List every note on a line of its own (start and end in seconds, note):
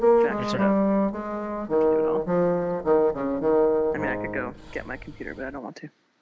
0.00 0.28 A#3
0.28 0.56 G#3
0.56 1.11 G3
1.11 1.68 G#3
1.68 2.25 D#3
2.25 2.83 F3
2.84 3.12 D#3
3.14 3.40 C#3
3.40 3.96 D#3
3.96 4.53 G#2